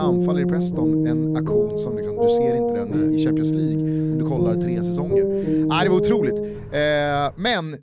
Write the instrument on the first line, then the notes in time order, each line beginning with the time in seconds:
tuba
0.00 F3
0.72 D#3
1.47 G#3
2.17 A#3
2.90 D#3
4.36 F3
5.09 G3
5.42 D#3
5.79 G#3